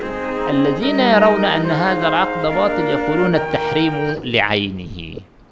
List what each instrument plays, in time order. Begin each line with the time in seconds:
0.00 double bass G#3, cello C4, flute D#4, trumpet G#4
0.80 double bass G3, cello D#4, flute A#4, trumpet D#5
1.62 double bass G#3, flute C5
1.69 trumpet F5
2.49 double bass A#3, cello D4, flute A#4
3.32 double bass D#3, cello A#3, trumpet G5